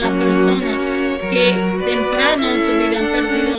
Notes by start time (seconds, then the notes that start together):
0.00 F#3 A#3 C#4 F#4
0.59 A#3 C#4 F#4 C#5
1.19 F#3 F#4 A#4
1.77 B3 B4 D5
2.35 C#4 E4 E5
2.41 A4
2.93 D4 F#5
3.27 C#4